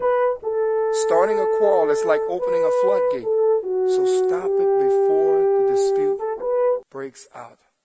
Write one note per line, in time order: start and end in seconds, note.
0.00 0.39 B4
0.42 2.38 A4
2.38 3.18 B4
3.23 3.62 A4
3.62 4.41 F#4
4.41 6.19 G4
6.19 6.39 A4
6.40 6.80 B4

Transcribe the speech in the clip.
Starting a quarrel is like opening a floodgate. So stop it before the dispute breaks out.